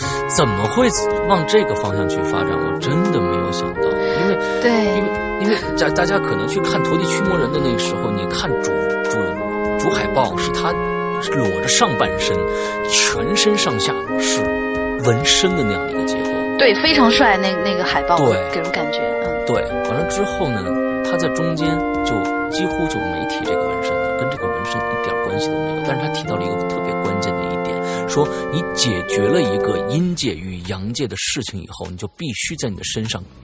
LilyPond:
<<
  \new Staff \with { instrumentName = "trumpet" } { \time 4/4 \tempo 4 = 64 cis''4 c''4 ais'4 gis'4 | ais'4 c''4 ais'4 c''8 ais'8 | gis'4 ais'4 c''4 cis''4 | dis''4 c''4 cis''4 dis''4 |
f''4 dis''2 f''4~ | f''4 g''4 dis''4 f''4 | g''4 f''4 d''4 g''4 | f''2 d''2 | }
  \new Staff \with { instrumentName = "horn" } { \time 4/4 gis'2 g'4 f'4 | dis'4. f'8 g'2 | f'4 dis'2 gis'4 | ais'4. gis'4 g'8 gis'4~ |
gis'2 c''4 cis''4 | d''2 c''4 ais'4~ | ais'4 c''4 ais'2 | a'2. g'4 | }
  \new Staff \with { instrumentName = "trombone" } { \time 4/4 f'4 dis'4. cis'8 c'4 | ais4 gis4 dis'8 cis'8 c'4~ | c'4 ais4 gis4 f'4 | dis'2 cis'4 dis'4 |
cis'4 dis'4 gis'2 | ais'4 g'2 f'4 | dis'8 d'8 c'4 f'4 dis'8 d'8 | c'2. b4 | }
  \new Staff \with { instrumentName = "tuba" } { \time 4/4 cis4 gis4 dis4 f4 | g4 gis4 dis4 e4 | f4 g4 gis8 g8 f4 | g4 gis4 ais4 c'4 |
cis'4 c'4 gis4 cis'4 | ais4 b4 c'4 d'4 | dis'4 a4 ais4 dis4 | f2 fis4 g4 | }
>>